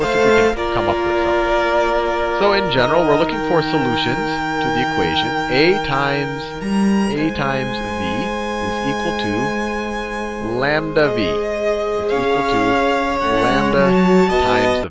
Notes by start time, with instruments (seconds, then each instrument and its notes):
0.00 cello A3, viola A4, violin C5 F5
0.53 cello A#3, viola F4, violin A#4 D5
2.74 cello D#3, viola D#4, violin D#5
3.31 violin G5
6.60 cello G3, violin A#5
7.16 cello G#3, violin C5 G#5
11.01 viola G#4, violin D#5
12.08 cello C#4, violin C#5 F5
13.19 cello A3, viola C#4, violin F#5
13.48 cello G#3
13.76 cello F#3, viola F#4, violin A5
14.28 cello B3, violin D#5